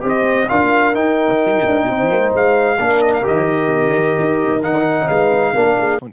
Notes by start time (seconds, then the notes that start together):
0.00 C4 G4 C5
0.08 D#5
0.48 D4 F4 A#4 F5
0.94 D#4 G5
1.66 D4
1.87 C4 C5
2.10 A#3
2.33 G#3 F5
2.77 A#3 D4 A#4
3.01 D#5
3.13 F5
3.22 D#3 G4 D#5
4.19 D#4
4.60 D#3 D#4 F#5
5.07 G#3 B4 F5
5.54 A#3 D4 A#4
5.79 G#4